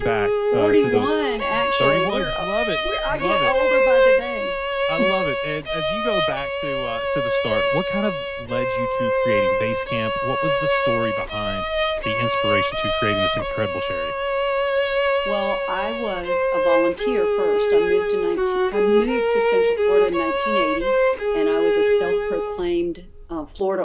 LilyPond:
\new Staff \with { instrumentName = "violin" } { \time 4/4 \tempo 4 = 85 gis'2 cis''4 dis''4~ | dis''8 cis''8 c''4 cis''2 | dis''4 cis''2. | c''2 cis''2 |
dis''4 cis''4 dis''4 cis''4~ | cis''2. c''4 | gis'2 fis'8 gis'8 ais'4 | gis'8 cis''4 c''8 gis'2 | }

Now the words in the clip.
back uh, 41, to those actually. 31, We're, love it. We're, I love get it. older by the day. I love it. And as you go back to uh, to the start, what kind of led you to creating Basecamp? What was the story behind the inspiration to creating this incredible charity? Well, I was a volunteer first. I moved to 19 I moved to Central Florida in 1980 and I was a self-proclaimed uh, Florida